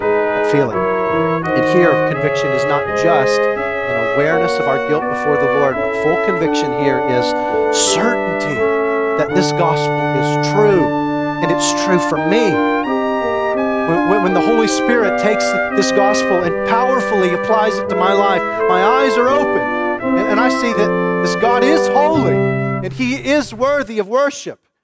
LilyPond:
<<
  \new Staff \with { instrumentName = "trumpet" } { \time 4/4 \tempo 4 = 84 b'4 cis''4 dis''4 e''4 | dis''4 e''4 fis''4 d''4 | e''4 fis''2 e''4~ | e''4 fis''2 a''4~ |
a''4 g''4 ais''4 gis''4 | g''4 f''4 dis''4 d''4~ | d''4 e''4 c''4 d''4 | e''4 d''2 e''4 | }
  \new Staff \with { instrumentName = "horn" } { \time 4/4 gis'4 ais'4 c''4 cis''4 | c''4 cis''2 b'4 | a'2 b'2 | a'1 |
d''4 ais'4 dis''4. f''8 | ais'8 c''8 d''4 c''4 b'4~ | b'2 a'4 g'8 f'8 | e'4 a'4 g'2 | }
  \new Staff \with { instrumentName = "trombone" } { \time 4/4 dis'4 e'4 fis'4 gis'4~ | gis'2 fis'2 | e'4 d'2. | cis'4 d'2. |
f'4 dis'8 f'8 g'4. f'8 | g'1~ | g'4 e'2 d'4 | c'2 b4 g4 | }
  \new Staff \with { instrumentName = "tuba" } { \time 4/4 gis4 fis8 e8 dis4 cis4 | gis4 cis'4 ais4 b4 | cis'4 d'8 cis'8 b8 a8 g4 | a4 d2 d'4~ |
d'4 dis'8 d'8 c'8 ais8 c'8 d'8 | dis'4 b4 c'4 g4~ | g4 gis4 a4 b4 | c'4 f4 g4 c4 | }
>>